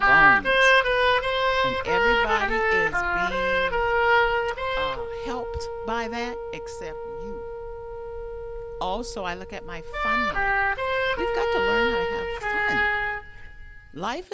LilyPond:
\new Staff \with { instrumentName = "oboe" } { \time 4/4 \tempo 4 = 145 g'4 c''4 b'4 c''4~ | c''8 ais'4 a'16 g'16 a'4 f'4 | c''4 ais'2 c''4 | ais'1~ |
ais'1~ | ais'1 | d''4 g'4 c''4 ais'4~ | ais'2 gis'2 | }